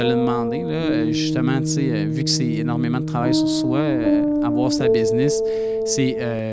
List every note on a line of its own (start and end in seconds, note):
0.00 0.80 A#3
0.80 3.20 D#3
3.21 4.01 D#4
4.03 4.79 D4
4.79 6.39 A3